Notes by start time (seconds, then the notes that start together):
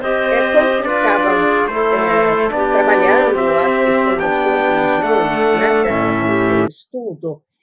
0.00 C4 G4 C5 D#5
0.82 D4 F4 B4 D5
1.27 G#4
1.67 A3 E4 A4 C5
2.49 B3 D4 D5
2.56 G4
3.32 C4 E5
4.18 B3 D4 G5
5.02 A3 A4 F#5
5.84 A2 C#4 E5
6.27 G4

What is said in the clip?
É, quando tu estavas é, trabalhando as questões, as conclusões né, da, do teu estudo,